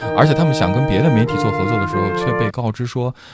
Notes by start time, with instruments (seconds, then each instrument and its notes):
0.00 tuba D#3, trombone D#4, horn A#4, trumpet G5
1.26 tuba D3, trombone F4, trumpet F5
1.57 tuba D#3
1.90 tuba F3, horn A4, trumpet C5
2.20 trumpet D5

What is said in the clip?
而且他们想跟别的媒体做合作的时候，却被告知说，